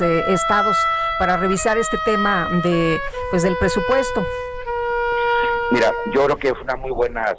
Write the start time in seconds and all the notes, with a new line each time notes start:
0.00 E5
1.56 D#5
2.70 C#5
3.13 B4
4.65 A#4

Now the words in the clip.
eh, estados para revisar este tema de, pues, del presupuesto? Mira, yo creo que es una muy buena